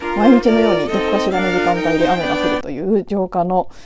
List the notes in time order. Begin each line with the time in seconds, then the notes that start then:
0.00 A#3 D4 F4 A#4
0.19 D#4 C5
0.44 F4 A#4 D5
0.85 C4 D#4 A4 D#5
1.31 D4 A#4 F5
1.53 F4
1.74 D#4 G5
1.97 C5
2.18 B3 D4 D5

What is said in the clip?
毎日のようにどこかしらの時間帯で雨が降るという浄化の